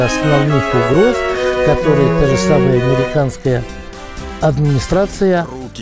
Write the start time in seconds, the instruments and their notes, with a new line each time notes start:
0.00 cello C4, viola D#4, violin D#5 G#5
0.22 violin F#5
0.48 cello C#4, viola G#4, violin C#5 E5
0.70 cello B3
0.90 cello A#3, viola F#4, violin F#5
1.13 violin E5
1.34 cello B3, violin B4 D#5
1.81 cello E3, viola G#4, violin C#5
2.24 cello F#3, viola F#4, violin A#4
2.74 cello B3, violin B4 D#5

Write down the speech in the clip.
основных угроз, которые та же самая американская администрация